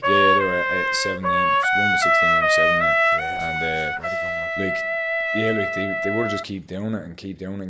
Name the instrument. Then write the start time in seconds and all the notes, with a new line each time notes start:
trumpet
0.02 C#5
0.40 C5
1.23 C#5
1.63 F#5
2.01 E5
2.41 D#5
2.80 E5
3.18 F#5
4.03 E5